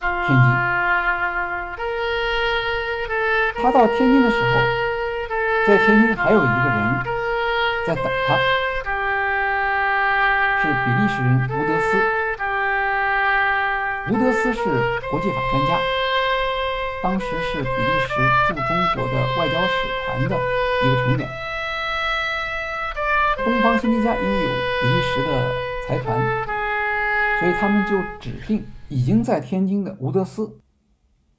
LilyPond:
\new Staff \with { instrumentName = "oboe" } { \time 4/4 \tempo 4 = 68 f'2 ais'4. a'8 | ais'2 a'4 f'4 | ais'4 c''4 g'2~ | g'4 a'4 g'2 |
a'8 ais'8 c''2~ c''8 b'8 | c''8 d''8 e''8 c''4. b'4 | e''2 d''8 c''8 b'4~ | b'4. a'8 gis'2 | }